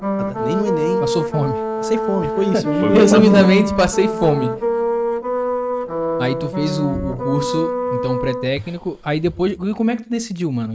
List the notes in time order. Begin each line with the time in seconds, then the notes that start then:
0.00 G3
0.33 A3
0.64 A#3
1.30 A3
2.62 D4
3.24 G3
3.91 A3
4.60 A#3
5.21 B3
5.87 E3
6.51 F#3
7.17 B3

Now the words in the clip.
Nada. Nem no Enem. Passou fome. Passei fome, foi isso. Foi Resumidamente, passei fome. Aí tu fez o, o curso, então, pré-técnico. Aí depois, e como é que tu decidiu, mano?